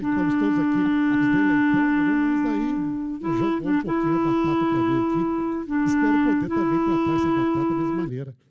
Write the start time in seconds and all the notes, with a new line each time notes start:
0.00 D4
3.21 E4
3.61 D4
3.85 E4
5.66 D4
6.46 E4